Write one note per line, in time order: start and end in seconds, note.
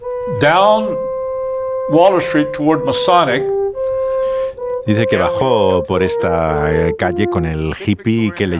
0.00 0.54 B4
0.56 2.69 C5
2.69 3.23 B4
3.23 3.74 G4
3.74 4.54 C5
4.57 4.83 B4
4.85 5.89 C5
5.89 6.42 A#4
6.47 6.99 A4
6.99 7.52 F4